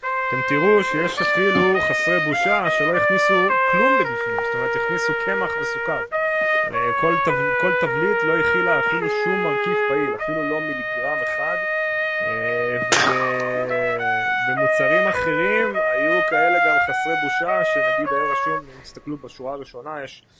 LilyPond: \new Staff \with { instrumentName = "trumpet" } { \time 4/4 \tempo 4 = 103 c''2 d''4 dis''4 | f''8 dis''8 d''4 c''4 ais'4~ | ais'2~ ais'8 dis''4 cis''8~ | cis''8 b'4 ais'2 gis'8~ |
gis'4. dis''2~ dis''8~ | dis''2.~ dis''8 e''8 | fis''4 dis''4 b'4 dis''4 | f''4 fis''4 dis''4 cis''4 | }